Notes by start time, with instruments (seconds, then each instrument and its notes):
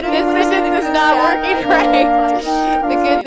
0.00 bassoon D4, clarinet F4, oboe A#4, flute F5
0.80 clarinet D#4, bassoon D#4, flute G5
1.61 clarinet A#3, bassoon D4, flute F5
2.41 clarinet D#4, bassoon D#4, flute G5
2.81 bassoon D4, clarinet F4, flute F5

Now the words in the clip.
know this you sentence is not working right. Like the good,